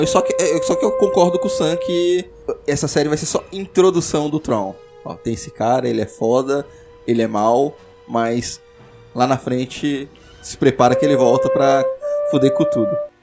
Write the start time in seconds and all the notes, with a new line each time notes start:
0.00 C5
2.18 A#4
10.87 C5
12.00 D5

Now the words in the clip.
Eu só, que, eu- só que eu concordo com o Sam que essa série vai ser só introdução do Tron. Ó, tem esse cara, ele é foda, ele é mal, mas lá na frente se prepara que ele volta pra fuder com tudo.